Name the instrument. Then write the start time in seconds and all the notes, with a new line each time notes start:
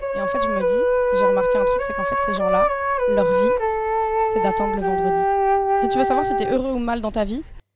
flute
0.00 C#5
0.60 B4
1.78 C#5
2.39 D5
2.68 C#5
2.98 B4
3.59 A4
4.80 G4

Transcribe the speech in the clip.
Et en fait, je me dis, j'ai remarqué un truc, c'est qu'en fait, ces gens-là, leur vie, c'est d'attendre le vendredi. Si tu veux savoir si t'es heureux ou mal dans ta vie,